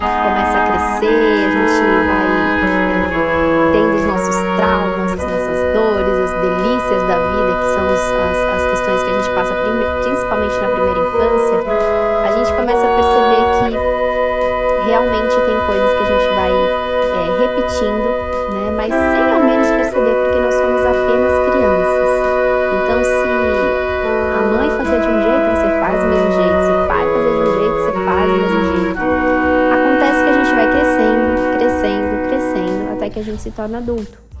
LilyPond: <<
  \new Staff \with { instrumentName = "flute" } { \time 4/4 \tempo 4 = 58 gis'4 b'2 cis''4~ | cis''4 dis''2.~ | dis''2.~ dis''16 e''8.~ | e''16 fis''4 dis''2~ dis''8.~ |
dis''2~ dis''16 e''4 dis''8.~ | dis''1 | e''4 dis''4 cis''2 | b'1 | }
  \new Staff \with { instrumentName = "oboe" } { \time 4/4 dis'4 gis'2. | ais'4 b'2.~ | b'1~ | b'16 cis''4 b'2~ b'8.~ |
b'2~ b'16 g'8 a'8 b'8.~ | b'1~ | b'2. ais'4 | fis'1 | }
  \new Staff \with { instrumentName = "clarinet" } { \time 4/4 b4 dis'2 e'4 | fis'1~ | fis'2.~ fis'16 gis'8.~ | gis'16 fis'2.~ fis'8.~ |
fis'2~ fis'16 e'4 fis'8.~ | fis'1 | e'4 fis'4 gis'4 fis'8 e'8 | dis'1 | }
  \new Staff \with { instrumentName = "bassoon" } { \time 4/4 gis4. a8 gis8 fis8 e4 | fis4 b,2.~ | b,2~ b,16 b8 ais8 gis8.~ | gis16 ais4 b2~ b8.~ |
b2~ b16 c'4 b8.~ | b2.~ b16 a8. | gis4 fis4 e4 fis4 | b,1 | }
>>